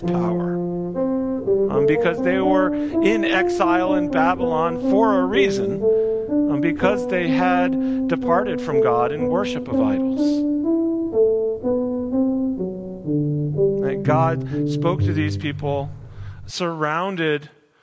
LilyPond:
\new Staff \with { instrumentName = "tuba" } { \time 4/4 \tempo 4 = 124 f2 c'4 g8 a8 | ais8 c'8 d'4 e'4 f'8 e'8 | d'8 c'8 b4 c'4 g4 | a4 d'4 b4 c'4~ |
c'4 b4 a4 b4 | c'4 d'4 e'4 a4 | b4 c'4 fis4 d4 | g4 c4 d4 g,4 | }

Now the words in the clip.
power um, because they were in exile in Babylon for a reason, um, because they had departed from God in worship of idols. That God spoke to these people surrounded